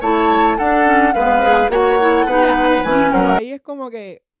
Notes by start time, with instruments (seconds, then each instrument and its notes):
0.00 bassoon A3, clarinet E4, oboe C#5, flute A5
0.57 bassoon D4, clarinet D4, oboe A4, flute F#5
0.84 clarinet C#4
1.13 bassoon G#3, clarinet B3, oboe B4, flute F5
1.42 clarinet G#4
1.69 bassoon A#3, clarinet F#4, oboe C#5, flute F#5
2.00 clarinet E4
2.25 bassoon B3, clarinet D#4, oboe B4
2.83 bassoon E3, clarinet C#4, flute G#5
3.12 bassoon F#3, oboe A#4, flute F#5